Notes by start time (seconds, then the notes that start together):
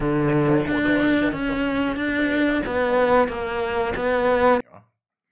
0.00 D3
0.66 D4
1.32 C#4
1.95 D4
2.66 B3
3.28 A#3
3.95 B3